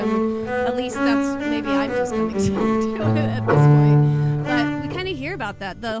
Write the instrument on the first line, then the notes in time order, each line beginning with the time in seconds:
double bass
0.00 A3
0.45 B3
0.94 C#4
1.40 D4
1.64 C#4
1.88 B3
2.10 A3
2.32 G3
2.59 A3
3.02 A2
3.52 D3
4.44 D4